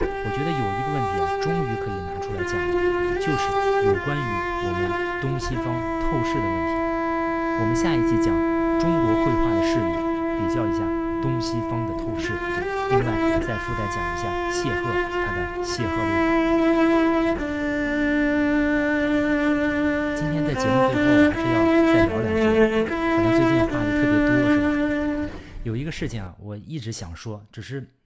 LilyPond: \new Staff \with { instrumentName = "cello" } { \time 4/4 \tempo 4 = 76 g'2. f'4 | g'4 f'2 e'4~ | e'1~ | e'2.~ e'8 f'8 |
g'8 e'8 f'2. | e'2 d'2~ | d'2 c'8 d'8 e'4 | a4 e'4 d'2 | }